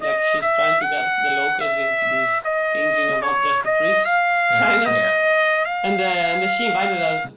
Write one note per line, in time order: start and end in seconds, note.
0.00 0.41 D#5
0.41 0.80 E5
0.80 1.60 F#5
1.60 2.41 E5
2.44 3.21 D#5
3.21 3.62 C#5
3.64 4.04 D#5
4.04 4.85 F5
4.85 5.65 D#5
5.65 7.27 F5